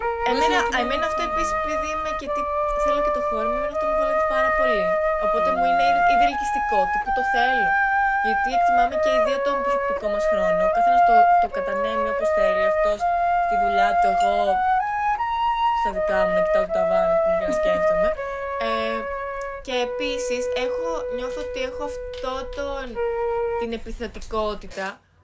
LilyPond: \new Staff \with { instrumentName = "flute" } { \time 4/4 \tempo 4 = 81 ais'4 dis''2 d''4~ | d''4 dis''2~ dis''8 f''8~ | f''8 gis''4 g''2 f''8 | dis''8 cis''4 dis''4 f''4 cis''8~ |
cis''8 dis''4 f''2 fis''8 | gis''8 ais''4 dis''4 e''4 dis''8~ | dis''8 cis''2 b'4.~ | b'2. ais'4 | }